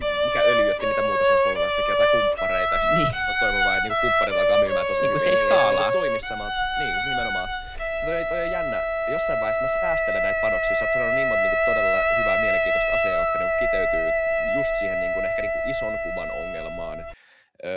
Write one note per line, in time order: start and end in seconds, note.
0.01 0.79 D5
0.80 1.55 C#5
1.55 2.33 D5
2.37 3.12 E5
3.12 3.89 F#5
3.89 4.28 E5
4.30 4.69 D5
4.69 6.21 C#5
6.21 7.77 F#5
7.79 17.14 E5